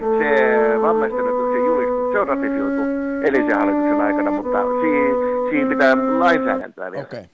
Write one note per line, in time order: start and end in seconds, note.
0.00 1.09 A3
1.09 2.20 B3
2.22 3.31 C#4
3.31 4.41 D4
4.41 5.52 B3
5.52 6.61 C4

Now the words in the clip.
se vammaisten oikeuksien julistus, se on ratifioitu edellisen hallituksen aikana, mutta siihen, siihen pitää lainsäädäntöä vielä Okei.